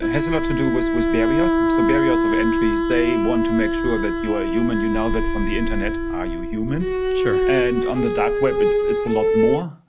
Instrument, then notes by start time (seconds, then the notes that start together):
viola
0.01 E4
6.80 F#4
7.94 G#4
9.07 A4